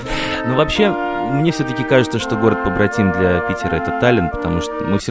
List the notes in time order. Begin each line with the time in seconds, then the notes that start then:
0.00 C4 D#4 A4 D#5
0.72 D4 F4 A#4 F5
1.43 D#4 G4 A#4
2.17 A3 C4 F4 C5
2.88 A#3 D5
3.58 A3 C4 F5
4.30 A#3 D4 D5
4.66 D#4 A#4